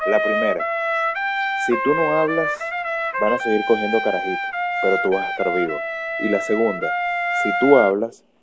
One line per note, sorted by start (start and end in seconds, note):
0.00 0.57 D#5
0.58 1.14 E5
1.14 1.71 G5
1.71 2.27 C5
2.27 2.56 D5
2.59 2.71 E5
2.71 2.84 F5
2.84 3.12 E5
3.13 3.39 C5
3.39 4.52 G5
4.52 5.09 F5
5.11 5.39 G5
5.39 5.67 F5
5.68 6.81 E5
6.81 7.91 F5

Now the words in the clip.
La primera, si tú no hablas, van a seguir cogiendo carajitos, pero tú vas a estar vivo. Y la segunda, si tú hablas,